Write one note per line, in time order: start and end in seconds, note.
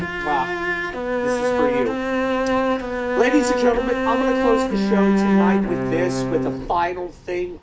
0.00 0.93 F4
0.93 1.86 B3
1.86 2.80 C4
2.80 3.74 B3
3.76 4.70 C4
4.70 5.63 G3
5.65 6.58 C3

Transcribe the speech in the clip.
Wow, this is for you. Ladies and gentlemen, I'm going to close the show tonight with this, with a final thing